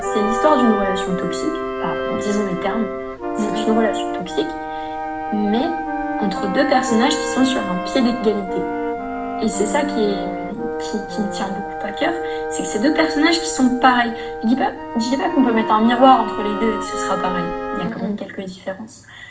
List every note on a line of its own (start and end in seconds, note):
0.00 1.06 B3
0.00 3.16 G4
0.00 1.05 D5
0.00 1.07 G5
1.06 3.16 C4
1.06 3.17 C5
1.06 3.17 E5
3.17 4.23 D4
3.17 4.23 F4
3.17 6.33 A#4
3.17 4.23 F5
4.23 5.81 D#4
4.23 8.45 D#4
4.23 7.37 G5
5.84 6.32 D4
6.32 6.85 C4
6.32 8.43 C5
6.85 7.38 A#3
7.37 8.45 G#3
7.37 10.53 F5
8.43 8.96 A#3
8.43 8.95 D4
8.43 15.80 A#4
8.95 9.48 G#3
8.95 9.47 C4
9.50 10.00 G3
9.50 10.54 D4
10.00 10.53 F3
10.54 11.07 D#3
10.54 15.25 D#4
10.54 14.75 G5
11.07 11.57 F3
11.57 14.73 D#3
14.74 16.32 D#4
14.74 16.83 A#5
15.25 15.78 F4
15.80 16.85 F#4
15.80 17.89 D#5
16.35 16.87 C#4
16.83 17.89 G#4
16.83 17.89 G#5
16.89 17.89 C4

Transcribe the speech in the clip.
C'est l'histoire d'une relation toxique, disons les termes. C'est mm, une relation toxique, mais entre deux personnages qui sont sur un pied d'égalité. Et c'est ça qui, est, qui, me tient beaucoup à cœur, c'est que ces deux personnages qui sont pareils. Je dis pas, dis pas qu'on peut mettre un miroir entre les deux et que ce sera pareil. Il y a quand même quelques différences.